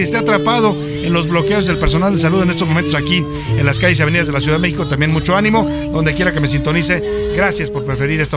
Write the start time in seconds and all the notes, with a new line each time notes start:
0.00 D3
1.38 G3
2.08 E3
2.76 D3
3.45 A2
4.14 D3
5.54 D4
6.92 G#3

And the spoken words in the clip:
está atrapado en los bloqueos del personal de salud en estos momentos aquí en las calles y avenidas de la Ciudad de México, también mucho ánimo, donde quiera que me sintonice. Gracias por preferir esta